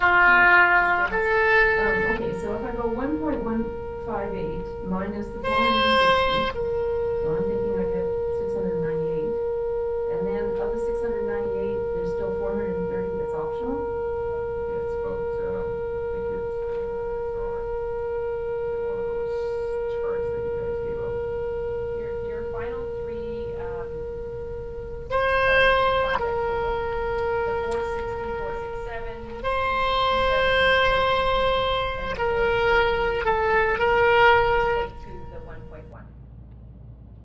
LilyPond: \new Staff \with { instrumentName = "oboe" } { \time 4/4 \tempo 4 = 55 f'4 a'4 ais'2~ | ais'4 c''4 ais'2~ | ais'1~ | ais'1~ |
ais'1~ | ais'2. c''4 | ais'2. c''4~ | c''4. ais'4 a'8 ais'4 | }